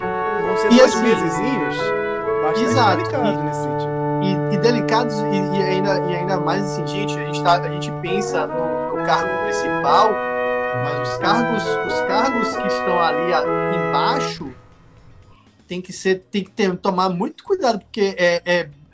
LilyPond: <<
  \new Staff \with { instrumentName = "trumpet" } { \time 4/4 \tempo 4 = 134 cis''2. b'4~ | b'4 cis''2 fis''4~ | fis''1~ | fis''1~ |
fis''1 | gis''2 dis''2~ | dis''4 g''4 fis''4 e''4 | dis''2 e''2 | }
  \new Staff \with { instrumentName = "horn" } { \time 4/4 a'1 | b'4 a'2.~ | a'1~ | a'1~ |
a'2 fis'4 b'4~ | b'1~ | b'2 c''8 b'4 a'8 | b'1 | }
  \new Staff \with { instrumentName = "trombone" } { \time 4/4 fis'4 e'4 fis'2 | e'2. d'4~ | d'1~ | d'1~ |
d'2 fis'8 cis'8 dis'4 | e'2 fis'2~ | fis'4 e'4. dis'8 e'4 | fis'2 gis'2 | }
  \new Staff \with { instrumentName = "tuba" } { \time 4/4 fis8 gis8 a8 gis8 fis8 e8 d4 | gis4 a4 a,4 d4~ | d1~ | d1~ |
d2 ais4 b4 | e8 fis8 gis8 e8 b2 | b,4 e4 a8 b8 c'4 | b2 e2 | }
>>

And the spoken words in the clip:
Vão ser E dois assim- mesezinhos bastante Exato. delicados E- nesse sentido. E, e delicados e, e ainda, e ainda mais assim, gente, a gente, tá, a gente pensa no, no cargo principal, mas os cargos, os cargos que estão ali a- embaixo tem que ser, tem que ter, tomar muito cuidado, porque é, é